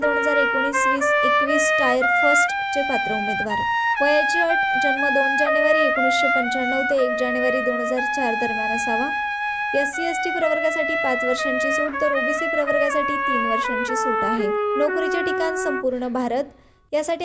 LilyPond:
\new Staff \with { instrumentName = "trumpet" } { \time 4/4 \tempo 4 = 121 ais'4. c''8 d''4 dis''4 | f''4 g''2 ais''4 | gis''4 g''4 gis''4 dis''4 | f''4 fis''4 dis''2 |
gis''1 | fis''4 e''2 dis''4 | cis''8 dis''8 e''8 dis''8 cis''4. b'8 | a'4 gis'4 fis'2 | }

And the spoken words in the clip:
दोन हजार एकोणीस वीस एकवीस टायर फर्स्टचे पात्र उमेदवार. वयाची अट जन्म दोन जानेवारी एकोणीसशे पंच्याण्णव ते एक जानेवारी दोन हजार चार दरम्यान असावा. एस सी एस टी प्रवर्गासाठी पाच वर्षांची सूट तर ओबीसी प्रवर्गासाठी तीन वर्षांची सूट आहे. नोकरीचे ठिकाण संपूर्ण भारत. यासाठी